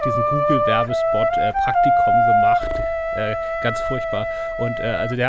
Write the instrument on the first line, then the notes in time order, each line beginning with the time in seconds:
flute
0.00 D5
0.88 E5
1.30 F5
1.53 G5
1.74 F5
2.58 E5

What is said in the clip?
diesen Google-Werbespot äh, Praktikum gemacht. Äh, ganz furchtbar. Und äh, also der